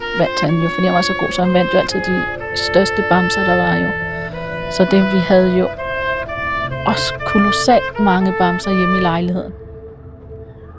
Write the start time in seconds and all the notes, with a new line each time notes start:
0.00 A#4
0.23 C5
0.47 C#5
1.43 C5
1.89 G#4
2.39 A4
4.32 B4
5.77 C5
6.27 D5
6.70 C5
7.19 D5
7.67 C5
7.94 A#4
8.19 A4
8.63 D5